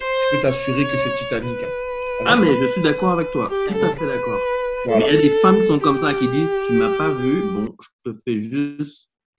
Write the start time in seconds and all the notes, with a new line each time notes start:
0.00 C5
0.47 C#5
1.41 B4
3.48 G4
3.72 A4
3.97 B4
4.88 A4
5.80 G4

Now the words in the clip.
je peux t'assurer que c'est Titanic. hein. Ah, mais je suis d'accord avec toi. Tout Ah à fait d'accord. Voilà. Mais il y a des femmes qui sont comme ça, qui disent Tu m'as pas vu, bon, je te fais juste